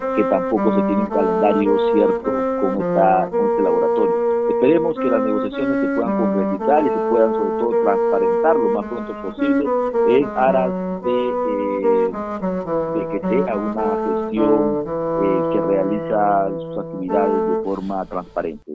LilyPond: \new Staff \with { instrumentName = "bassoon" } { \time 4/4 \tempo 4 = 109 c'4 g4 a4 ais4 | c'4 f4 ais2~ | ais4 c'4 cis'4 g4 | a2 ais2 |
gis4 cis'8 b8 ais8 gis8 fis4 | b4. ais8 gis8 fis8 e4 | fis8 gis8 a4 d4 e4~ | e2. a4 | }